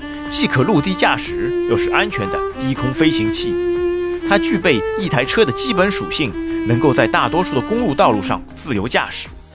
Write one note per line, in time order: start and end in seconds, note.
0.00 1.26 D4
1.26 2.10 F4
2.11 2.53 G4
2.53 2.74 C4
2.75 2.95 D4
2.95 3.36 E4
3.36 4.20 F4
4.21 4.62 E4
4.62 5.04 A4
5.05 6.31 G4
6.33 7.14 E4
7.14 7.98 D4
8.00 8.42 C4